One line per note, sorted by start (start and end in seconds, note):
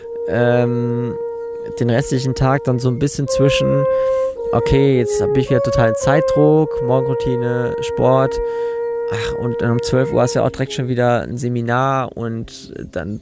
0.00 3.25 A#4
3.25 4.34 C5
4.35 4.90 A#4
4.91 5.46 G#4
5.46 6.00 C#5
6.00 6.54 C5
6.56 10.63 A#4
10.63 10.90 G#4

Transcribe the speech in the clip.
ähm, den restlichen Tag dann so ein bisschen zwischen, okay, jetzt habe ich wieder totalen Zeitdruck, Morgenroutine, Sport. Ach, und um 12 Uhr ist ja auch direkt schon wieder ein Seminar und dann